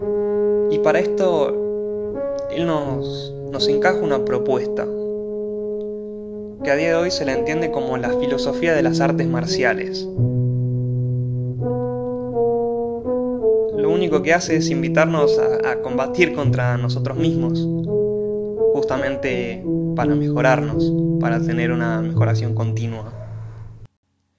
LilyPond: \new Staff \with { instrumentName = "tuba" } { \time 4/4 \tempo 4 = 84 gis2. cis'4 | cis4 gis2.~ | gis4~ gis16 cis'4 ais4 b8.~ | b16 e4 fis4 b,4.~ b,16~ |
b,16 b4 ais4 b8 a8 gis8 fis16~ | fis16 e4 a4 b8. b,4 | e4 gis4 a8 cis'8 fis8 e8 | d4 e2 a,4 | }